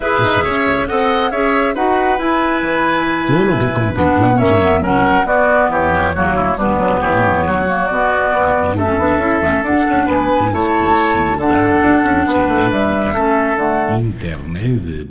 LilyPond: <<
  \new Staff \with { instrumentName = "flute" } { \time 4/4 \tempo 4 = 137 e''2 fis''4 e''4 | fis''4 gis''2.~ | gis''4 fis''4 e''4 fis''4 | d''4 cis''2 b'4 |
cis''2 d''2 | e''2 fis''4 gis''4 | a''2 fis''2~ | fis''4 e''2 fis''4 | }
  \new Staff \with { instrumentName = "oboe" } { \time 4/4 b'4 cis''4 dis''4 cis''4 | b'1~ | b'2 cis''4 ais'4 | fis'4 g'4 fis'8 e'8 d'4 |
g'4 fis'2. | a'2. b'4 | cis''2 a'2 | b'2 a'2 | }
  \new Staff \with { instrumentName = "clarinet" } { \time 4/4 gis'2 a'4 gis'4 | fis'4 e'2.~ | e'4 d'4 cis'8 b8 cis'4 | b2 ais4 b4~ |
b4. ais8 b2 | cis'8 d'8 e'8 cis'8 d'2 | e'2 d'2~ | d'2 cis'4 a4 | }
  \new Staff \with { instrumentName = "bassoon" } { \time 4/4 e'8 dis'8 cis'4 c'4 cis'4 | dis'4 e'4 e2 | e'4 b4 ais4 fis4 | b4 e4 fis4 g8 fis8 |
e4 fis4 b,4 b4 | a8 b8 cis'8 a8 d'8 cis'8 b4 | a2 d4 d'8 cis'8 | b8 a8 g4 a4 d4 | }
>>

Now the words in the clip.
Eso es poder. Todo lo que contemplamos hoy en día, naves increíbles, aviones, barcos gigantescos, ciudades, luz eléctrica, Internet,